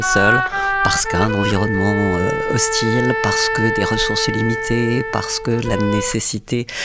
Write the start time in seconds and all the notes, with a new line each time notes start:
0.00 F#4
0.50 G4
1.04 A4
1.27 B4
1.54 A4
5.63 B4